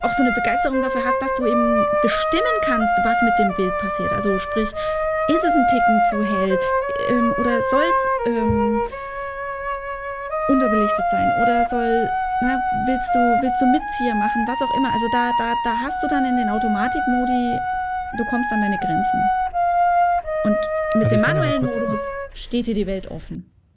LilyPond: \new Staff \with { instrumentName = "flute" } { \time 4/4 \tempo 4 = 86 f''4 c''4 d''4 dis''4 | f''4 d''4.~ d''16 dis''4 f''16~ | f''8. cis''8 c''8 cis''4 c''4 ais'16~ | ais'8. cis''2 dis''4 f''16~ |
f''8. fis''2 f''8 fis''8 gis''16~ | gis''8. ais''2 fis''4~ fis''16~ | fis''2 gis''4 fis''4 | f''4 dis''2 cis''4 | }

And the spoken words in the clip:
auch so eine Begeisterung dafür hast, dass du eben bestimmen kannst, was mit dem Bild passiert. Also sprich, ist es ein Ticken zu hell ähm, oder soll es ähm, unterbelichtet sein oder soll na, willst du willst du Mitzieher machen, was auch immer. Also da da da hast du dann in den Automatikmodi du kommst an deine Grenzen. Und mit also dem manuellen Modus steht dir die Welt offen.